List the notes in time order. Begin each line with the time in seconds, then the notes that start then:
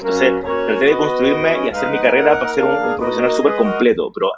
0.00 F#2 A#3 C#4 F#4
0.41 A#3 C#4 F#4 C#5
0.84 B3 D#5
1.51 C#4
1.70 G#3 D#4 B4 F5
1.92 F#5
2.04 G#5
2.12 A#3 A#4 F#5
2.57 D4 F5
2.80 G#4
2.98 B3 D#4 F#4 D#5
3.22 A#3
3.41 G#3 G#4 B4
3.63 F#4 A#4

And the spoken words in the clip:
Entonces, traté de construirme y hacer mi carrera para ser un, profesional súper completo, pero